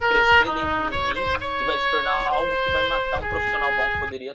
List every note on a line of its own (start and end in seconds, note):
0.00 0.45 A#4
0.45 0.91 D#4
0.91 1.14 C#5
1.15 1.38 C5
1.40 2.31 C#5
2.31 3.21 C5
3.21 4.12 G#4